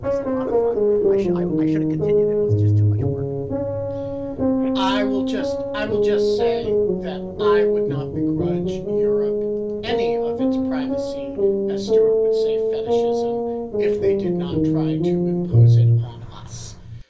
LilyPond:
\new Staff \with { instrumentName = "tuba" } { \time 4/4 \tempo 4 = 120 cis'8 c'8 ais8 gis8 g8 f8 dis4 | gis4 gis,4 cis4 cis'4~ | cis'8. c'2 cis'4 gis16~ | gis8. ais8 gis8 fis4 gis4 cis16~ |
cis16 dis8 f8 fis8 gis2 ais16~ | ais8. c'4 cis'4 g4 a16~ | a4.~ a16 ais4.~ ais16 gis8 | g8 f8 dis4 f4 ais,4 | }